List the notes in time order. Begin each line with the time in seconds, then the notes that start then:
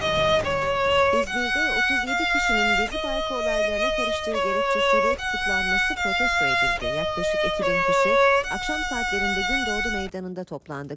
0.00 D#5
0.43 C#5
1.26 F#5
2.06 F5
2.91 D#5
4.33 C#5
5.18 F#5
5.96 F5
6.81 D#5
7.61 C#5
8.43 F#5